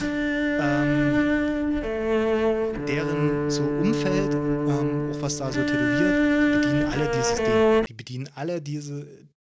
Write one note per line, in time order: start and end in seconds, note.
0.00 1.82 D4
1.82 2.74 A3
2.77 5.53 D3
5.53 6.92 D4
6.95 7.37 A#3
7.37 7.83 A3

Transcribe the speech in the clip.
Ähm, deren so Umfeld, ähm, auch was da so tätowiert, die bedienen alle dieses Ding. Die bedienen alle diese